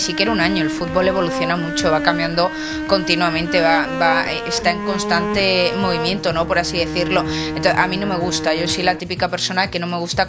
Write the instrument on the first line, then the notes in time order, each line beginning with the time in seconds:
cello
0.00 D#4
0.79 C4
1.55 D4
2.31 D#4
3.45 D4
3.84 C4
4.26 A#3
4.61 G#3
5.40 A#3
6.11 D#3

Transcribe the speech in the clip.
siquiera un año, el fútbol evoluciona mucho, va cambiando continuamente, va, va, eh, está en constante movimiento, ¿no? Por así decirlo. Entonces, a mí no me gusta, yo soy la típica persona que no me gusta